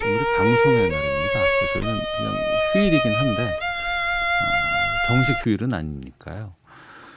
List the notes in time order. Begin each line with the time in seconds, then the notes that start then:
0.00 A#4
0.90 C#5
1.82 D#5
3.60 F5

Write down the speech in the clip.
오늘이 방송의 날입니다. 저희는 그냥 휴일이긴 한데, 어, 정식 휴일은 아니니까요.